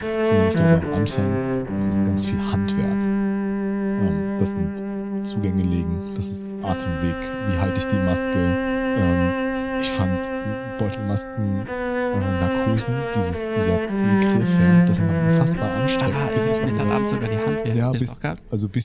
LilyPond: \new Staff \with { instrumentName = "cello" } { \time 4/4 \tempo 4 = 108 a4 e8 d8 c4 g,4 | g1~ | g1 | c'1~ |
c'1~ | c'4 b4 c'4 ais4 | a4 g4 f4 e4 | c'4 a4 gis4 a4 | }